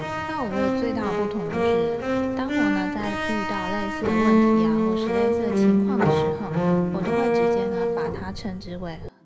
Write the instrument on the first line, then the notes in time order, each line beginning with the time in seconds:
double bass
0.00 D#4
0.51 C4
1.01 G#3
1.52 A#3
2.00 C4
2.48 D4
3.03 D#4
4.06 A3
5.06 A#3
5.50 G3
6.04 D#3
6.54 F3
7.05 A#3